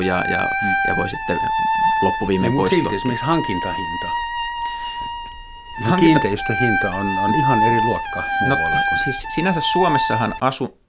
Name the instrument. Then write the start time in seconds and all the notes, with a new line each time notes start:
violin
0.00 G5
1.13 A5
2.31 A#5
5.75 A5
6.36 G5
6.92 A5
8.05 G5
9.23 A5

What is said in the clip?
ja, ja, hmm. ja voi sitten loppuviimein poistua. Mutta silti esimerkiksi hankintahinta Hankita... Kiinteistöhinta on, on ihan eri luokka muualla. No, kuin... siis sinänsä Suomessahan asu,